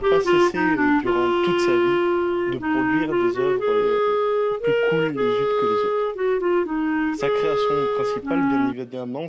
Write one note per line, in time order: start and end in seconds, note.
0.01 0.24 G4
0.24 0.50 F4
0.53 0.76 D#4
0.76 1.01 D4
1.03 2.57 F4
2.58 3.08 D#4
3.08 3.33 F4
3.33 3.58 F#4
3.58 4.59 G#4
4.59 5.11 A#4
5.14 6.15 G#4
6.15 6.40 F#4
6.40 6.65 F4
6.65 7.16 D#4
7.17 8.20 G#4
8.22 8.73 C#4